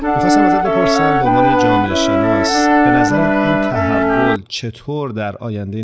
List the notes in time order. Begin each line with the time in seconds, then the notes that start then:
0.00 D4 A4 F#5
0.63 C#4 A4 C#5 E5
0.94 F#5
1.22 B3 D4 B4 G5
1.56 F#5
1.85 C#4 E4 E5
2.21 A4
2.47 D4 F#5
3.08 G3 B4
3.14 E5
3.73 A3 C#4 A4
4.08 G4